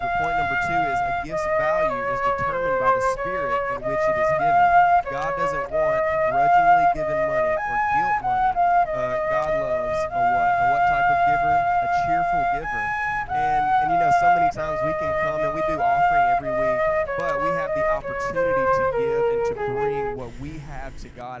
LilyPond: \new Staff \with { instrumentName = "flute" } { \time 4/4 \tempo 4 = 95 f''2 dis''4 cis''4 | c''4 cis''4 dis''4 f''4 | cis''4 dis''4 f''4 dis''4 | gis''4 fis''8 f''8 dis''2 |
f''1 | gis''4 fis''4 f''4 dis''4~ | dis''4 f''4 dis''4 cis''4 | dis''8 cis''8 c''4 ais'4 gis'4 | }